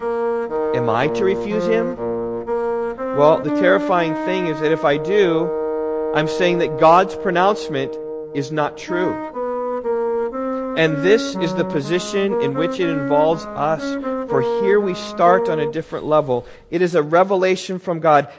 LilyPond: \new Staff \with { instrumentName = "bassoon" } { \time 4/4 \tempo 4 = 122 ais4 dis4 ais,4 f4 | ais,4 ais4 c'4 d'4 | dis'2 dis2~ | dis1~ |
dis2 dis'4 b4 | ais4 c'4 cis'4 fis4 | gis4 ais8 c'8 cis'4 gis4 | cis'8 c'8 ais4 gis4 ais4 | }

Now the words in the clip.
Am I to refuse him? Well, the terrifying thing is that if I do, I'm saying that God's pronouncement is not true. And this is the position in which it involves us. For here we start on a different level. It is a revelation from God.